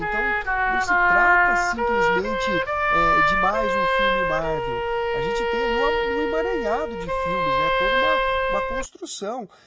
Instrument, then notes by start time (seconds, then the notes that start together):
oboe
0.00 G#4
0.45 F#4
0.86 F4
1.77 A#4
2.23 C5
2.66 D5
3.53 C5
4.42 A#4
7.07 C5